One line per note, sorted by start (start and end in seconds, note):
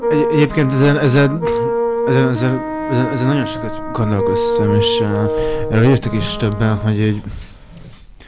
0.00 0.46 A#3
0.48 1.39 G#3
1.39 2.32 A#3
2.33 4.16 D#4
4.16 5.07 A#3
5.07 5.99 D#3
6.02 6.94 G#3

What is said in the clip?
Egy, egyébként ezen, ezen, ezen, ezen, ezen, nagyon sokat gondolkoztam, és uh, erről írtak is többen, hogy egy